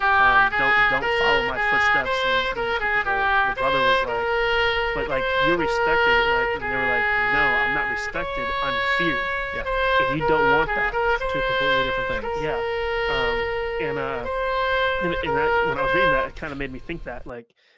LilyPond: \new Staff \with { instrumentName = "oboe" } { \time 4/4 \tempo 4 = 118 g'4 gis'4 ais'4 gis'4 | c''4 ais'8 gis'8 g'4 c''4 | ais'2 c''4 ais'4~ | ais'4 gis'2. |
cis''2. c''4 | ais'4 gis'8 ais'8 c''2 | ais'1 | c''2 ais'4 c''4 | }